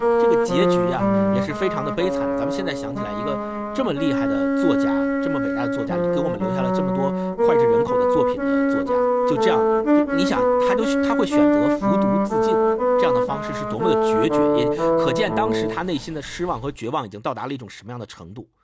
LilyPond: \new Staff \with { instrumentName = "bassoon" } { \time 4/4 \tempo 4 = 122 ais4 f4 g4 gis4 | cis2 gis2 | cis'1 | f4 fis2 ais4 |
b4 cis'4 b4 a4 | d'8 cis'8 b4 cis'4 d'4 | g4 a4 b4 gis4 | a4 d4 e4 a,4 | }